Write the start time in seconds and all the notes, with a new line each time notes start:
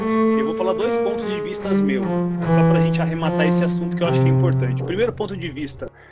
0.00 A3
0.81 A#3
1.21 G#3
1.63 G3
2.03 F3
2.45 E3
3.25 F3
4.05 C3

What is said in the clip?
Eu vou falar dois pontos de vistas meu só para a gente arrematar esse assunto que eu acho que é importante. Primeiro ponto de vista,